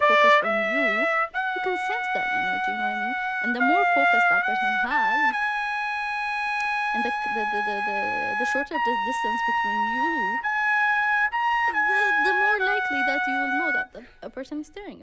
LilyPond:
\new Staff \with { instrumentName = "trumpet" } { \time 4/4 \tempo 4 = 138 d''4 e''2 fis''4~ | fis''1~ | fis''16 f''2 fis''4 a''8.~ | a''16 gis''2.~ gis''8.~ |
gis''1 | ais''1 | gis''2 ais''4 gis''4~ | gis''4 fis''2. | }